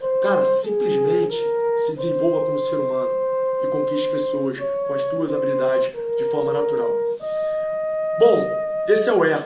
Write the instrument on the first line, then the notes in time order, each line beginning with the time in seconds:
horn
0.00 C5
0.64 G#4
1.29 A#4
1.97 C5
4.57 C#5
5.25 C5
5.94 A#4
7.20 D#5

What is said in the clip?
Cara, simplesmente se desenvolva como ser humano e conquiste pessoas com as tuas habilidades de forma natural. Bom, esse é o E.